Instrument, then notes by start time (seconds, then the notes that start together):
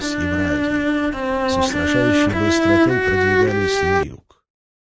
cello
0.00 D4
1.12 C4
1.72 D4
2.33 E4
2.88 F#4
3.48 G4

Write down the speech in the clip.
с Евразией. С устрашающей быстротой продвигались на юг.